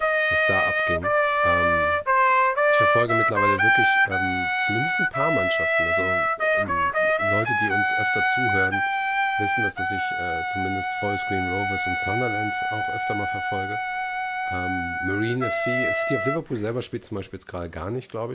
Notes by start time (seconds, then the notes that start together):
0.00 D#5
1.02 D5
2.06 C5
2.55 D5
3.08 E5
3.35 C5
3.58 G5
4.10 F#5
5.13 E5
6.39 D#5
6.67 C#5
6.93 D#5
7.18 E5
7.45 G#5
7.69 F#5
8.71 G5
9.76 F#5
15.40 E5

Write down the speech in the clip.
Was da abging. Ähm, ich verfolge mittlerweile wirklich ähm, zumindest ein paar Mannschaften. Also ähm, Leute, die uns öfter zuhören, wissen, dass ich äh, zumindest Forest Green Rovers und Sunderland auch öfter mal verfolge. Ähm, Marine FC, City of Liverpool selber spielt zum Beispiel jetzt gerade gar nicht, glaube